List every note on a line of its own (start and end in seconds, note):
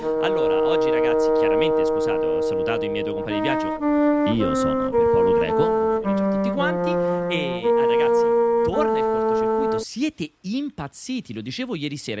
0.00 3.27 D#3
3.28 3.79 D#4
3.79 4.34 D4
4.38 4.91 C4
4.91 5.45 A#3
5.45 6.00 A3
6.03 6.56 G3
6.56 7.61 F3
7.61 8.70 A#3
8.71 9.80 A3